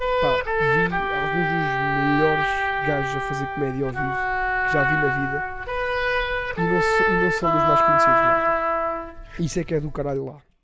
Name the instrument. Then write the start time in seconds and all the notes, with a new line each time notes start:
oboe
0.00 B4
0.45 A4
0.91 G4
3.93 F#4
5.66 B4
6.56 A4
7.41 E4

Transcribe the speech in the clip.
Pá, vi alguns dos melhores gajos a fazer comédia ao vivo que já vi na vida e não, so, e não são dos mais conhecidos, malta. Isso é que é do caralho lá.